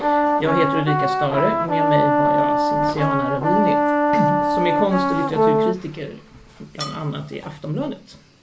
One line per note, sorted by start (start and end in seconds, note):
0.00 0.43 D4
0.45 0.86 C#4
0.86 1.29 F#4
1.33 1.68 E4
1.68 2.96 D4
2.98 3.41 C#4
3.43 4.89 D4
4.89 5.32 C#4
5.33 5.75 A3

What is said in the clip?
Jag heter Ulrika Stare och med mig har jag Cinciana Ravini som är konst och litteraturkritiker bland annat i Aftonbladet.